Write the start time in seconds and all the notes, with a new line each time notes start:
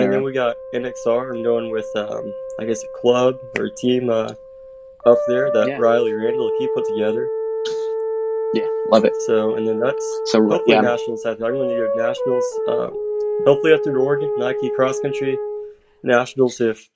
0.00 C5
5.02 D5
5.74 A4
11.47 C#5
12.16 B4
12.51 A4
12.90 G#4